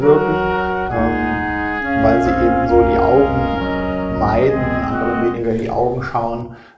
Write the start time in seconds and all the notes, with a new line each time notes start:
0.00 F#3 F#4 A#4 F#5
0.89 G#3 D#4 G#4
1.80 C#4 F5
2.23 C4
2.69 A#3 A#4
3.12 G#3
3.59 F#3 D#5
4.47 G#3 C4 G#4
4.92 F#4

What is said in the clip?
wirken, ähm, weil sie eben so die Augen meiden, anderen weniger in die Augen schauen,